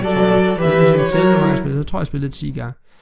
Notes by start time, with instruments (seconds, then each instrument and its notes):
0.00 cello F#3, viola F#4, violin A4 D5
0.55 cello E3, viola G4, violin B4 E5
0.96 violin C#5
1.10 cello F#3, viola F#4, violin A#4
1.39 viola E4